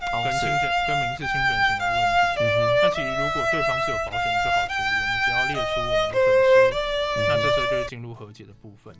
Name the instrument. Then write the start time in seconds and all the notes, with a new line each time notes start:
violin
0.00 F5
1.21 G5
1.79 F5
2.36 D5
2.93 E5
4.11 F5
4.69 G5
5.54 D#5
6.13 C5
6.71 D5